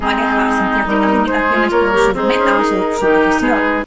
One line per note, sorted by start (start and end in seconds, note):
0.00 0.85 G#3
0.00 0.85 C4
0.00 1.29 D#4
0.00 0.85 G#4
0.85 1.26 G3
0.85 1.49 D#4
0.85 1.26 A#4
1.26 1.69 G#3
1.26 1.71 G#4
1.26 1.69 C5
1.51 1.92 F4
1.71 2.13 A#3
1.71 2.14 A#4
1.71 2.14 C#5
1.92 2.14 G4
2.13 2.35 C4
2.13 3.00 D#4
2.13 3.00 G#4
2.13 2.58 C5
2.37 2.57 C#4
2.57 3.00 D#4
2.57 3.41 A#4
3.00 3.41 D#3
3.00 3.84 D#4
3.00 3.41 G4
3.41 3.83 G#3
3.41 3.84 G#4
3.41 3.84 B4